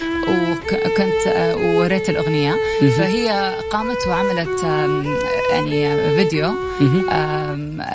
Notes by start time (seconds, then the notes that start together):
0.00 E4
0.64 A4
1.56 G#4
1.88 A4
3.79 B4
4.45 F#4
5.04 B4
5.70 A4
6.34 F#4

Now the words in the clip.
وكنت ووريت الأغنية. فهي قامت وعملت آم، يعني فيديو آه،